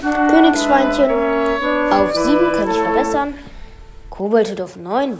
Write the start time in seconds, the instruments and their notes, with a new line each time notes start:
0.00 clarinet D4, bassoon D4, oboe F#4, flute F#5
0.53 bassoon G#3, oboe B4, flute E5
1.07 bassoon A#3, clarinet C#4, oboe C#5
1.59 bassoon B3, clarinet D4, flute D5
2.12 bassoon E3, clarinet E4, oboe B4
2.65 bassoon A3, oboe A4, flute C#5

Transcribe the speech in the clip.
Königsschweinchen auf 7 könnte ich verbessern. Kobold auf 9.